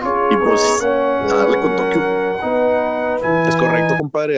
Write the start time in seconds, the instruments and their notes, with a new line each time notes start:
0.00 tuba C#4, trombone F4, horn G#4, trumpet C#5
0.40 tuba B3, trombone D#4
0.78 tuba A#3, trombone C#4, horn C#5, trumpet F#5
1.21 tuba G#3, horn B4
1.60 tuba F#3, horn A#4
2.41 tuba B3, trombone D#4, horn B4
3.21 tuba E3, trombone E4, trumpet G#5
3.62 trombone D#4